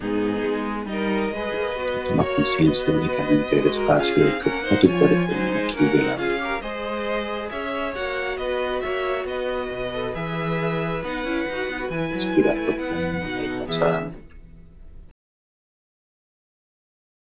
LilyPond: <<
  \new Staff \with { instrumentName = "violin" } { \time 4/4 \tempo 4 = 136 gis'2 dis''2~ | dis''4 cis''4 dis''2~ | dis''4 f''4 fis''4 gis''4~ | gis''4 fis''4 f''4 dis''4~ |
dis''4 e''4 fis''4 dis''4 | e''4 dis''2 e''4~ | e''4 fis''2 gis''4~ | gis''4 fis''2 e''4 | }
  \new Staff \with { instrumentName = "violin" } { \time 4/4 dis'2 ais'4 b'4~ | b'4 cis''4 b'2~ | b'8 ais'8 gis'4 ais'8 c''8 cis''4 | c''4 ais'4 gis'8 ais'8 c''4~ |
c''4 cis''2 b'4 | cis''4 b'2.~ | b'1~ | b'2~ b'8 a'8 gis'4 | }
  \new Staff \with { instrumentName = "viola" } { \time 4/4 b2 dis'4 gis'4 | fis'1 | gis'16 fis'8. f'8 dis'8 cis'8 dis'8 f'4 | dis'4 cis'8 dis'8 f'8 g'8 gis'4~ |
gis'2 fis'2~ | fis'2~ fis'8 a'8 gis'4~ | gis'4 dis'8 e'8 fis'8 dis'16 fis'16 e'4~ | e'2 dis'4 b4 | }
  \new Staff \with { instrumentName = "cello" } { \time 4/4 gis,4 gis4 g4 gis8 ais8 | b4 ais4 b2 | gis4 cis'8 c'8 ais4 f4 | fis8 gis8 ais8 c'8 cis'4 gis4~ |
gis4 cis'4 ais4 b4 | ais4 b4 b,4 e4~ | e4 b8 cis'8 dis'8 b8 e8 fis8 | gis8 a8 b4 b,4 e4 | }
>>